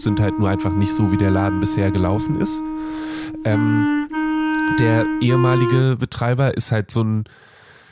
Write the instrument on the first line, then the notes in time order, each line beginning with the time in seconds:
clarinet
0.00 D#4
3.48 D4
4.10 D#4
5.25 F4